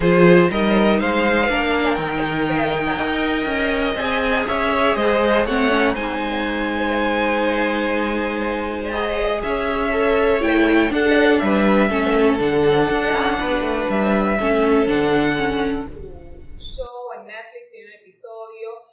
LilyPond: <<
  \new Staff \with { instrumentName = "violin" } { \time 4/4 \tempo 4 = 121 c''4 dis''4 f''2 | g''1 | gis''4 e''4 dis''4 fis''4 | gis''1~ |
gis''2 dis''4 e''4~ | e''4 g''4 fis''4 e''4~ | e''4 fis''2. | e''2 fis''2 | }
  \new Staff \with { instrumentName = "violin" } { \time 4/4 gis'4 ais'4 c''4 ais'4~ | ais'2 dis''2~ | dis''4 cis''4 c''4 cis''4 | c''1~ |
c''2. cis''4~ | cis''2 a'4 b'4 | a'2. b'4~ | b'4 a'2. | }
  \new Staff \with { instrumentName = "viola" } { \time 4/4 f'4 dis'2 d'4 | dis'2 ais'2 | gis'2. c'8 cis'8 | dis'1~ |
dis'2 gis'2 | a'4 e'4 d'2 | cis'4 d'2.~ | d'4 cis'4 d'4 cis'4 | }
  \new Staff \with { instrumentName = "cello" } { \time 4/4 f4 g4 gis4 ais4 | dis2 dis'4 cis'4 | c'4 cis'4 gis4 a4 | gis1~ |
gis2. cis'4~ | cis'4 a4 d'4 g4 | a4 d4 d'8 cis'8 b8 a8 | g4 a4 d2 | }
>>